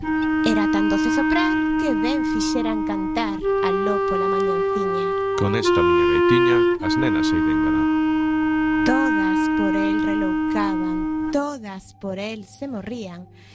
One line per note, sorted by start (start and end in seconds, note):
0.02 3.41 D#4
3.41 5.63 G4
5.63 6.76 F4
6.79 11.32 D#4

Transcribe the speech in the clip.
Era tan doce soprar que ben fixeran cantar aló pola mañanciña. Con esta miña gaitiña as nenas se de enganar. Todas por el reloucaban, todas por el se morrían,